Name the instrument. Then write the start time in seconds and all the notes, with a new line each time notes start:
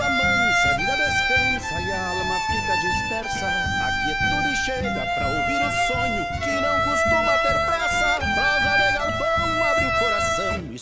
violin
0.00 F5
0.78 G5
1.62 A5
3.22 G5
4.83 F5
6.40 E5
7.79 F5
8.20 G5
8.99 E5